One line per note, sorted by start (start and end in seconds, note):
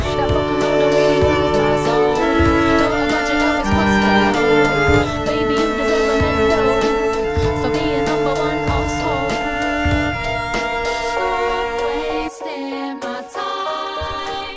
0.00 2.18 D3
0.00 2.17 F#4
0.00 3.64 A4
0.00 2.19 D5
2.18 2.90 C#4
2.18 2.90 E4
2.18 2.90 E5
2.90 3.62 D4
2.90 5.80 D4
2.90 3.62 F5
3.63 4.35 G3
3.63 4.35 A#4
3.63 4.33 G5
4.33 5.07 D3
4.33 4.71 A4
4.33 5.05 F5
4.72 5.08 G#4
5.05 7.24 A3
5.05 10.13 A4
5.05 7.22 E5
5.81 7.25 C#4
7.23 9.41 D3
7.23 12.28 D4
7.23 12.28 F5
9.41 10.14 D4
10.13 12.28 A#3
10.13 12.28 A#4